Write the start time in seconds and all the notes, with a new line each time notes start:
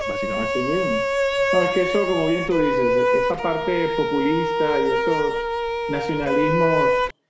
0.00 C#5
2.50 B4
3.37 A#4
6.26 B4